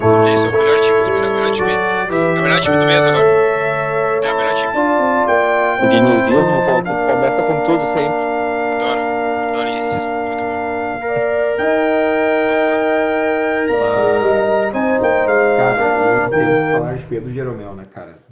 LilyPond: <<
  \new Staff \with { instrumentName = "trumpet" } { \time 4/4 \tempo 4 = 114 cis''2. d''4 | e''4 fis''4 e''2 | a''2 g''2 | a''4 f''2.~ |
f''1~ | f''2 g''2~ | g''2 ais''2 | gis''8 g''8 f''2 g''4 | }
  \new Staff \with { instrumentName = "horn" } { \time 4/4 e'4 a'2. | b'8 cis''8 d''4 cis''2~ | cis''4 d''2 c''4~ | c''4 ais'2.~ |
ais'1~ | ais'4 d''4 dis''2~ | dis''2 d''4 dis''4 | c''2 ais'2 | }
  \new Staff \with { instrumentName = "trombone" } { \time 4/4 a4 e'2 fis'4 | g'4 a'2. | e'4 f'2 e'4 | dis'4 d'2.~ |
d'1~ | d'4 ais'2.~ | ais'1 | dis'2 d'4 ais4 | }
  \new Staff \with { instrumentName = "tuba" } { \time 4/4 a,4 a4 g4 fis4 | e4 d4 a2~ | a4 d'8 c'8 ais4 c'4 | f4 ais2.~ |
ais1~ | ais2 dis'2~ | dis'2 ais8 gis8 g4 | c'8 ais8 gis4 ais4 dis4 | }
>>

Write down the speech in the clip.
O Fluminense é o melhor time, dos melhor, melhor time. É o melhor time do mês agora. É o melhor time. O dinizismo volta, começa com tudo sempre. Adoro. Adoro o genesismo. Muito bom. Tô fã. Mas, cara, e temos que falar de Pedro Jeromel, né, cara?